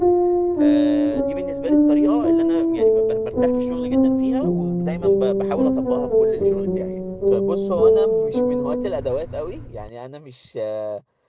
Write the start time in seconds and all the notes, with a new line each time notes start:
0.00 F4
0.56 D4
1.14 C#4
1.67 D4
2.22 E4
2.77 A3
3.35 B3
3.91 C4
4.41 F3
5.02 G3
5.57 C4
5.84 B3
6.09 A3
6.39 G3
6.65 F#3
7.21 G3
7.77 A3
8.33 B3